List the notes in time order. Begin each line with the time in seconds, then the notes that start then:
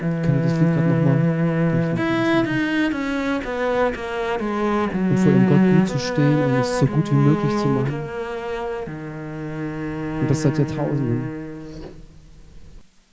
0.00 E3
1.96 E4
2.45 D#4
2.92 C#4
3.44 B3
3.95 A#3
4.39 G#3
4.93 F#3
5.87 B3
6.87 G#3
7.89 A#3
8.86 D#3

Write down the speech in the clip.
Könnt ihr das Lied gerade nochmal durchlaufen lassen, bitte? Und vor ihrem Gott gut zu stehen und es so gut wie möglich zu machen. Und das seit Jahrtausenden.